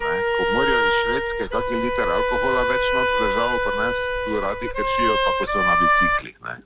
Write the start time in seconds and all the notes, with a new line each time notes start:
0.00 A#4
1.50 B4
4.74 C5
5.46 D5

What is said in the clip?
Ne? Ko morajo iz Švedske kakšen liter alkohola več not v državo prenesti, tu radi kršijo, pa ko so na biciklih, ne?